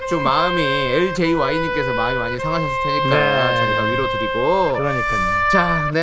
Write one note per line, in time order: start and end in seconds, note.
0.00 1.18 C5
1.21 2.38 B4
2.38 4.73 C5
4.74 5.91 D5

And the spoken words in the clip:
좀 마음이 LJY님께서 마음이 많이 상하셨을 테니까 네. 저희가 위로 드리고 그러니까요. 자, 네